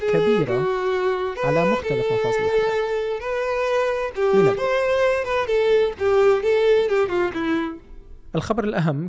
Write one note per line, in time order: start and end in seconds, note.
0.00 0.46 G#4
0.48 1.36 F#4
1.36 1.82 B4
1.83 3.20 A4
3.20 4.11 B4
4.15 4.57 G4
4.57 5.24 C5
5.24 5.46 B4
5.46 5.92 A4
5.99 6.42 G4
6.42 6.88 A4
6.88 7.08 G4
7.08 7.31 F4
7.33 7.79 E4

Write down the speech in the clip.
كبيرة على مختلف مفاصل الحياة. لنبدأ. الخبر الأهم